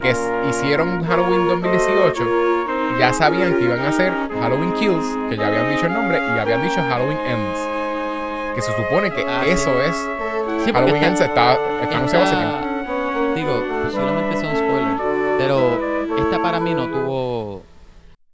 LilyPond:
<<
  \new Staff \with { instrumentName = "trumpet" } { \time 4/4 \tempo 4 = 112 ais'2 cis''4 dis''4 | cis''4 c''4 ais'2 | gis'2 dis''4 f''4 | g''4 gis''2. |
dis''4 e''2~ e''8 fis''16 g''16 | fis''2~ fis''8 e''8 fis''4~ | fis''2 e''2 | d''4 e''8 d''8 cis''4 b'4 | }
  \new Staff \with { instrumentName = "saxophone" } { \time 4/4 f'2 ais'4 c''4 | ais'4. gis'4 g'16 f'16 g'4 | dis'2 gis'2 | ais'4 c''2.~ |
c''4 cis''2. | a'1 | cis''4 fis'4 b'4 a'4~ | a'4 b'4 a'4. gis'8 | }
  \new Staff \with { instrumentName = "viola" } { \time 4/4 cis'2 f'4 fis'4 | f'4 dis'4 f'4 dis'8 cis'8 | c'2 dis'4 cis'4~ | cis'4 dis'2. |
gis'2. a'8 e'8 | d'1 | cis'4 d'2 cis'4 | fis'4 e'2. | }
  \new Staff \with { instrumentName = "bassoon" } { \time 4/4 ais,2 ais4 a4 | ais4 c'4 cis'4 dis'4 | gis2 c'4 cis'4 | ais4 gis2.~ |
gis4 cis'2 a4 | d'4 d4 d'4. cis'8 | b8 ais8 b8 a8 g4 a4 | d4 gis4 a4 e4 | }
>>